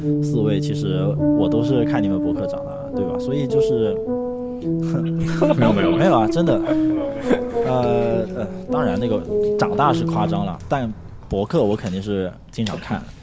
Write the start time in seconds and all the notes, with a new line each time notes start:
0.00 D3
1.18 D4
2.34 C#4
2.93 B3
3.49 A3
4.06 B3
4.62 E3
5.79 E4
6.66 D#4
6.96 C#4
7.23 B3
7.53 A#3
7.81 G#3
8.10 F#3
8.68 B3
9.27 G#3
9.83 E3